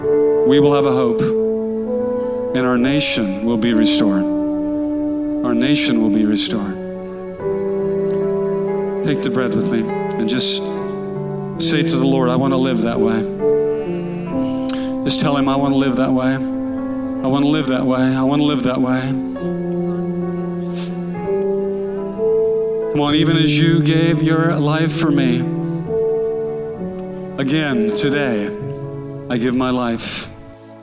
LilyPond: \new Staff \with { instrumentName = "tuba" } { \time 4/4 \tempo 4 = 65 a2 b4 cis'4 | d'2. fis4 | g1~ | g8 e4 f8 g8 a8 f8 c'8~ |
c'1~ | c'4 f2 g4 | a4 d2 e4 | a4 fis4 gis4 cis4 | }